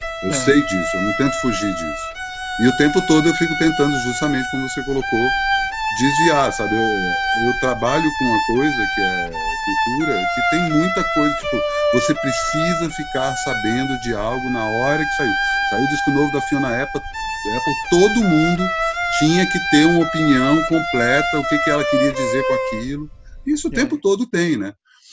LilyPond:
\new Staff \with { instrumentName = "violin" } { \time 4/4 \tempo 4 = 84 e''2. fis''4~ | fis''2. g''4 | a''4 g''2 a''4 | g''4 a''4 f''4 e''4 |
d''4 e''4 fis''2 | g''1 | a''4 g''8 f''8 e''8 f''8 g''4 | e''4 f''4 e''8 d''8 c''4 | }